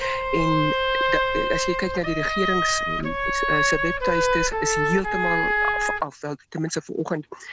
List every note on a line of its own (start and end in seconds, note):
0.00 2.00 C5
2.02 3.02 D#5
3.03 4.00 C#5
4.00 4.50 B4
4.51 5.01 A4
5.03 6.01 G#4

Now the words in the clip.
En da, as jy kyk na die regerings um, se webtuistes is heeltemal af, af wel ten minste vanoggend